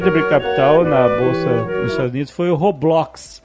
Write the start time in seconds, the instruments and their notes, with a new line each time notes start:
0.00 tuba F#3, horn F#4, clarinet A#4, flute C#5
0.38 tuba A#3, clarinet C#5, flute F#5
0.82 tuba B3, clarinet B4, flute D5
1.20 tuba E3, horn G4, flute C#5
1.62 tuba F#3, horn F#4, clarinet A#4
1.88 horn E4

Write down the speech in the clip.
de abrir capital na bolsa nos Estados Unidos, foi o Roblox.